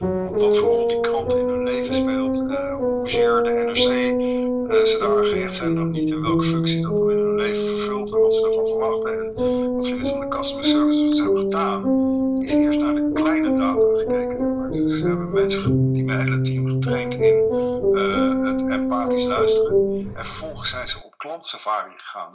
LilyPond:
\new Staff \with { instrumentName = "tuba" } { \time 4/4 \tempo 4 = 96 fis8 gis8 ais4 b4 c'4 | cis'8 b8 ais4 b4. a8 | gis8 fis8 e8 dis8 e4 gis4~ | gis4 a2 b4 |
cis'4 d'4 g4 c'4 | d'4 dis'8 c'8 a8 b8 c'8 dis8 | f8 g8 c2 b8 a8 | b8 g8 c'4. b8 a8 g8 | }